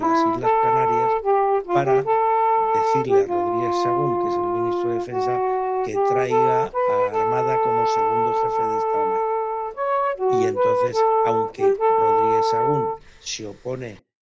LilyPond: \new Staff \with { instrumentName = "saxophone" } { \time 4/4 \tempo 4 = 148 e'4 a'2 g'4 | f'8 g'8 a'2~ a'8 g'8 | f'1~ | f'8 fis'2 g'4 a'8~ |
a'8 b'4 a'2~ a'8~ | a'1 | cis''4 fis'4 b'4 a'4~ | a'8 g'8 a'2. | }